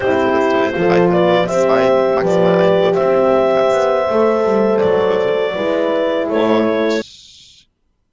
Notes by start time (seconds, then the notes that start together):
0.00 C4 E4 G4 C5
0.72 F3 F4 A4
1.11 B4 D5
1.47 C4 G4 C5 E5
2.21 F3 B4 D5
2.94 C4 C5 E5
3.71 B3
4.09 A3 A4
4.44 G3
4.78 F#3 D5
5.54 G#3 E4 B4
6.29 A3 A4 C#5